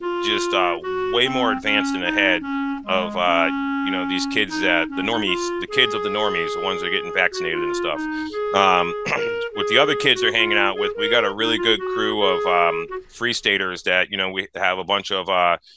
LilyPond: \new Staff \with { instrumentName = "clarinet" } { \time 4/4 \tempo 4 = 148 f'2 fis'4 c'4 | cis'4 dis'4 cis'4 gis4 | cis'2. dis'4 | cis'8 dis'8 f'4 gis'2~ |
gis'2 fis'8 f'4 dis'8~ | dis'8 gis'2 ais'4 gis'8~ | gis'4 fis'8 f'4 gis'8 ais'4 | dis'8 f'8 fis'4 gis'4.~ gis'16 fis'16 | }